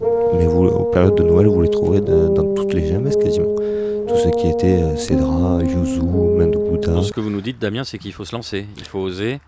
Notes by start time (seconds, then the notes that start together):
0.00 A#3
1.01 G#3
2.05 G3
3.04 G#3
4.06 A#3
5.09 C4
6.11 G#3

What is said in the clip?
mais aux périodes de Noël vous les trouverez dans toutes les GMS quasiment tout ce qui était euh, Cédra, Yuzu, main de Bouddha. ce que vous nous dites, Damien, c'est qu'il faut se lancer, il faut oser.